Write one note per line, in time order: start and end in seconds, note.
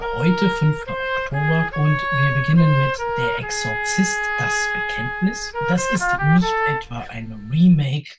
0.00 0.85 A#4
0.86 1.29 C5
1.32 1.72 G#4
1.72 2.56 C#5
2.56 2.98 C5
2.98 3.41 A#4
3.42 5.53 G#4
5.53 5.75 A#4
5.76 5.98 C5
5.99 6.18 F4
6.18 6.39 G4
6.41 6.84 A4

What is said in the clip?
heute, 5. Oktober, und wir beginnen mit Der Exorzist, das Bekenntnis. Das ist nicht etwa ein Remake